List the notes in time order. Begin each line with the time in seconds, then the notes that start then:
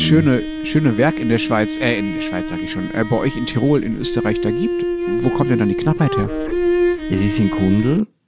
0.00 D#4
4.00 F4
5.99 G4
6.24 D#3
6.50 F4
6.98 D#4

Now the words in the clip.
schöne, schöne Werk in der Schweiz, äh, in der Schweiz sage ich schon, äh, bei euch in Tirol, in Österreich da gibt, wo kommt denn dann die Knappheit her? Es ist in Kundl